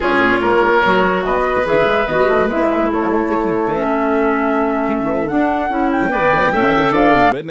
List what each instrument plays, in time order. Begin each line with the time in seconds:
0.00 bassoon C#4, clarinet F4, oboe G#4, flute C#5
0.41 bassoon A#3, oboe A#4
0.85 bassoon F#3, clarinet F#4
1.24 bassoon B3, oboe B4, flute D#5
1.63 bassoon E3, clarinet G#4, flute E5
1.86 bassoon G#3
2.05 bassoon B3, clarinet F#4, flute D#5
2.28 bassoon A3
2.47 bassoon G#3, clarinet E4, flute E5
2.90 bassoon A3, oboe A4, flute C#5
3.74 clarinet C#4, flute E5
5.28 clarinet D4, bassoon D4, flute F#5
5.69 bassoon C#4, clarinet E4
5.91 flute G5
6.08 bassoon B3, clarinet B4, oboe D5
6.52 bassoon C#4, clarinet A4, oboe E5
6.91 bassoon D4, oboe D5, flute F5